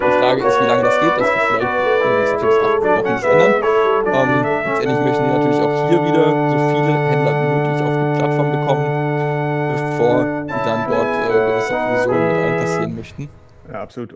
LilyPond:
<<
  \new Staff \with { instrumentName = "trumpet" } { \time 4/4 \tempo 4 = 149 b'4 cis''4 d''4 e''4 | d''2 cis''4 d''8 fis''8 | e''4 cis''4 d''4 e''4 | fis''1~ |
fis''1~ | fis''1~ | fis''2 a''4 gis''4 | fis''2 e''2 | }
  \new Staff \with { instrumentName = "horn" } { \time 4/4 fis'4 cis''4. b'4 ais'8 | b'2 a'2 | b'4 a'4. fis'8 a'4~ | a'1~ |
a'1~ | a'1~ | a'2. gis'4 | cis''4 b'2. | }
  \new Staff \with { instrumentName = "trombone" } { \time 4/4 d'4 fis'2 e'4 | fis'4 e'2 d'8 cis'8 | b4 e'4 d'4. cis'8 | d'1~ |
d'1~ | d'1~ | d'2 e'2~ | e'4 dis'4 gis'2 | }
  \new Staff \with { instrumentName = "tuba" } { \time 4/4 b4 ais4 b4 cis'4 | b8 a8 gis4 a8 gis8 fis4 | gis4 a8 g8 fis8 d8 a4 | d1~ |
d1~ | d1~ | d4 d'4 cis'4 b4 | a4 b4 e2 | }
>>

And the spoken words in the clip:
Die Frage ist, wie lange das geht. Das wird vielleicht in den nächsten vier bis acht Wochen sich ändern. Ähm, letztendlich möchten die natürlich auch hier wieder so viele Händler wie möglich auf die Plattform bekommen, bevor sie dann dort äh, gewisse Provisionen mit einkassieren möchten. Ja, absolut.